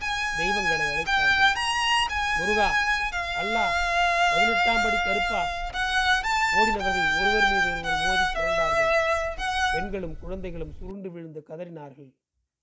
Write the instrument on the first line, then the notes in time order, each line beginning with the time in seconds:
violin
0.00 G#5
1.06 G5
1.55 A#5
2.09 G#5
3.11 F5
5.73 F#5
6.23 A5
6.79 G5
7.83 F#5
8.35 E5
9.37 F#5